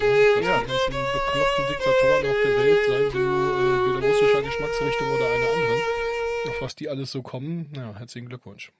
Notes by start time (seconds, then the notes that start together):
0.00 G#4
0.42 A#4
0.68 C5
0.91 C#5
1.79 C5
2.22 G#4
3.13 F#4
4.01 G#4
4.43 A#4